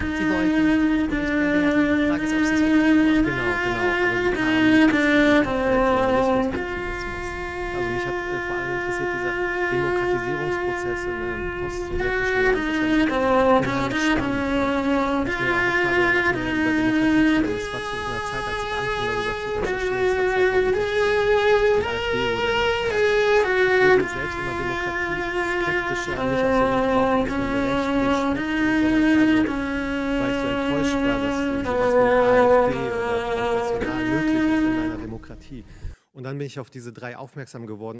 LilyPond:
\new Staff \with { instrumentName = "cello" } { \time 4/4 \tempo 4 = 55 dis'4 d'4 dis'4 f'4 | dis'8 d'8 c'4 f'2~ | f'2. fis'8 dis'8 | c'8 cis'16 dis'16 cis'4 f'4 dis'4 |
gis'2 fis'4 gis'4 | ais'4 gis'8 fis'8 f'2 | c'4 cis'4 dis'4 cis'4~ | cis'4 b4 ais4 dis'4 | }